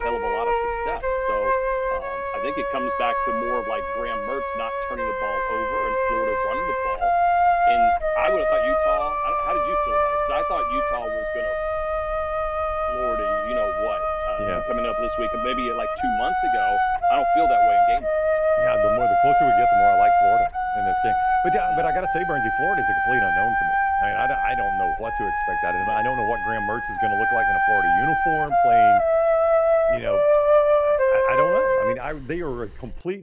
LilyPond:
\new Staff \with { instrumentName = "flute" } { \time 4/4 \tempo 4 = 60 ais'4 c''4 cis''2~ | cis''4 c''2 f''4 | dis''4 d''2 dis''4~ | dis''1 |
fis''4 f''4 dis''4 f''4~ | f''8 fis''4. g''2~ | g''4 gis''2 g''4~ | g''8 f''8 e''4 d''4 c''4 | }